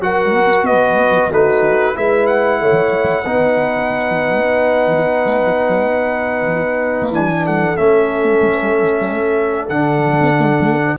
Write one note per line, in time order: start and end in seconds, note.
0.00 0.64 F#3
0.00 1.30 F#4
0.00 0.66 A#4
0.00 0.65 F#5
0.64 1.28 B3
0.64 1.30 B4
0.64 1.30 D#5
1.30 1.95 A3
1.30 1.94 D#4
1.30 1.95 F#4
1.30 1.96 B4
1.94 2.60 G#3
1.94 3.23 E4
1.94 2.59 B4
1.94 2.26 E5
2.26 7.10 F#5
2.60 3.24 A3
2.60 3.23 C#5
3.23 7.09 B3
3.23 7.12 D#4
3.23 7.42 B4
7.09 7.74 E3
7.09 7.76 D4
7.09 7.46 G#5
7.44 10.96 A4
7.44 7.76 F#5
7.76 9.69 A3
7.76 9.69 C#4
7.76 9.68 E5
9.68 10.96 D3
9.68 10.96 D4
9.68 10.96 F#5